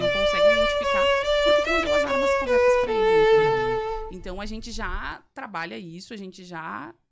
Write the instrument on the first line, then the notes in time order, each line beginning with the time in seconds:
violin
0.00 D5
0.83 C#5
1.23 D5
1.65 E5
1.85 D5
2.07 C#5
2.46 B4
2.86 A4